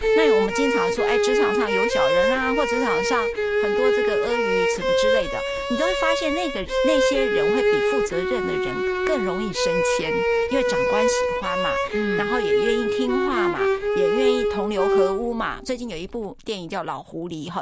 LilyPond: \new Staff \with { instrumentName = "violin" } { \time 4/4 \tempo 4 = 126 a'4 ais'4 gis'4. ais'8 | c''4 ais'2 gis'4~ | gis'4 ais'4 c''4 cis''4~ | cis''2 c''4 gis'4~ |
gis'4 fis'2. | b'4 ais'4 b'2 | cis''4 gis'2~ gis'8 fis'8 | f'8 g'8 gis'2 g'4 | }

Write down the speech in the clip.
那我们经常说，哎，职场上有小人啊，或职场上很多这个阿谀什么之类的，你都会发现那个那些人会比负责任的人更容易升迁，因为长官喜欢嘛，嗯，然后也愿意听话嘛，也愿意同流合污嘛。最近有一部电影叫《老狐狸》哈。